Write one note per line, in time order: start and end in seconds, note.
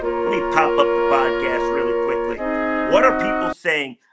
0.00 2.35 A#3
0.00 2.36 F4
0.00 2.37 A#4
0.00 2.36 C#5
2.36 3.53 C4
2.36 3.53 D#4
2.36 2.96 G#4
2.36 3.53 D#5
2.99 3.53 F#4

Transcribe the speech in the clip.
Let me pop up the podcast really quickly. What are people saying?